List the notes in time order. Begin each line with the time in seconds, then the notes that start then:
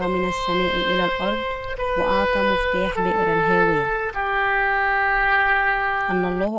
0.00 C5
1.78 B4
2.95 A4
4.13 G4